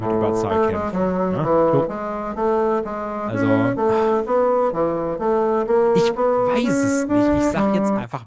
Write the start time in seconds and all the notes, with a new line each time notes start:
0.00 A2
0.48 A3
0.72 G#3
0.91 F#3
1.42 E3
1.88 G#3
2.35 A3
2.84 G#3
3.32 C#4
3.76 A3
4.26 B3
4.72 E3
5.18 A3
5.66 A#3
6.15 B3
6.62 C#4
7.07 D4
7.54 G3